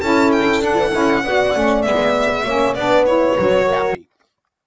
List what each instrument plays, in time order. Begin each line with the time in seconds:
0.00 double bass C#4, saxophone E4, horn A4, violin A5
0.31 violin G5
0.60 double bass D4, saxophone D4, violin F#5
0.92 double bass C#4, saxophone E4
1.23 double bass B3, saxophone F#4, horn D5
1.53 double bass A3, saxophone C#4
1.82 double bass G#3, saxophone B3, violin E5
2.43 double bass A#3, saxophone C#4, horn C#5
2.74 double bass B3, saxophone D4, horn B4, violin D5
3.05 saxophone E4, violin C#5
3.37 double bass F#3, saxophone F#4
3.66 horn A#4